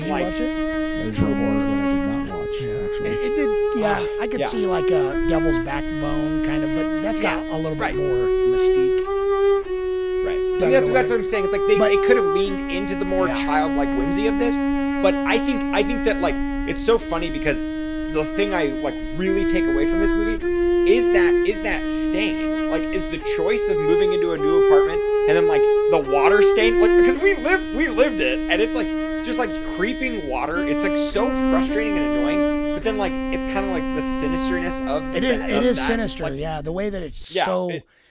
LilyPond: \new Staff \with { instrumentName = "viola" } { \time 4/4 \tempo 4 = 53 dis'4 cis'4 gis'2 | fis'8 e'8 dis'2 fis'4 | g'8 fis'4. g'4 cis'4~ | cis'2. dis'4~ |
dis'4 e'4 f'4 dis'4~ | dis'8 gis'4 g'8 gis'4 g'8 f'8 | dis'2. d'8 c'8 | d'4 c'2. | }